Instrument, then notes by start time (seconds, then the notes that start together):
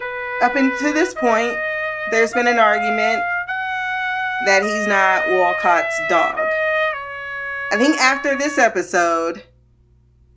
trumpet
0.00 B4
1.15 D#5
2.31 F5
3.47 F#5
4.62 D#5
5.75 E5
6.36 D#5
6.93 C#5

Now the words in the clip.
up until this point, there's been an argument that he's not Walcott's dog. I think after this episode,